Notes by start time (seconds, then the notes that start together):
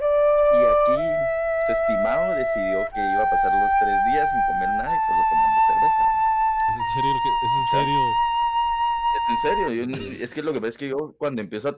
0.00 D5
0.96 E5
2.91 G5
4.85 A5
6.78 A#5